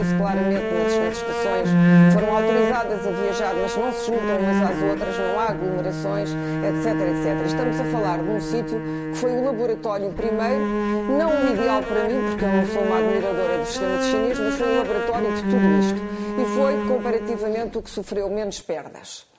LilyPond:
\new Staff \with { instrumentName = "cello" } { \time 4/4 \tempo 4 = 109 f8 g8 a4 ais4 f4 | a4 ais2~ ais8 gis8 | g8 dis8 ais4 dis2~ | dis1~ |
dis2~ dis8 gis4.~ | gis8 cis'8 c'8 ais8 gis8 g8 a4 | ais4 c'4 cis'8 c'8 ais8 gis8 | g4 gis2. | }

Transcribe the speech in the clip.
isso claramente nas, nas estações, foram autorizadas a viajar, mas não se juntam umas às outras, não há aglomerações, etc, etc. Estamos a falar de um sítio que foi o laboratório primeiro, não o ideal para mim, porque eu não sou uma admiradora do sistema chinês, mas foi o laboratório de tudo isto. E foi comparativamente o que sofreu menos perdas.